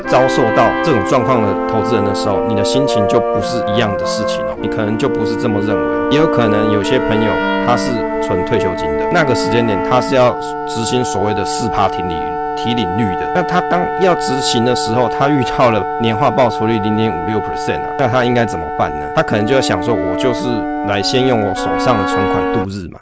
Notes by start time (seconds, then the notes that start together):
0.00 C3 E4 G4 C5
1.12 A3 C4 F4
2.30 A#3 D5
2.84 A#3
3.40 F3 C5
4.00 A3
4.55 A#2 D4 A#4
5.68 A#3 D5
6.80 A3 A#4 E5
7.38 G3
7.94 A3 A4
9.09 C#4
10.21 D3 D4 F#5
19.28 D4
19.84 E5
20.42 F#5
20.97 C#4
21.53 B3 C#4 C#5
22.09 A#3